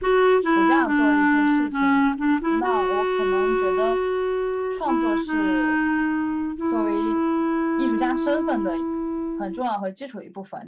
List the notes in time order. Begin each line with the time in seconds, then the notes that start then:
0.01 F#4
0.42 E4
0.85 D4
1.71 C#4
2.17 D4
2.41 E4
2.61 F#4
4.85 E4
5.25 D#4
6.56 E4